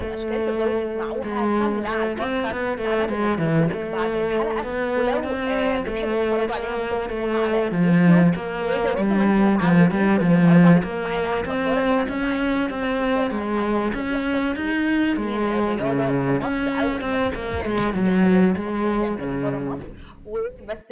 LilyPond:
\new Staff \with { instrumentName = "cello" } { \time 4/4 \tempo 4 = 97 a2 gis4 a8 c'8 | b8 a8 gis8 e8 a4. b8~ | b8 c'4 a4 ais4 a8~ | a8 f4 ais4 g4 f8 |
g8 f4 ais4 c'4 cis'8~ | cis'8 c'4 gis4 cis'4 dis'8~ | dis'8 gis4 cis4 cis'4 c'8 | ais8 gis8 fis4 gis4 cis4 | }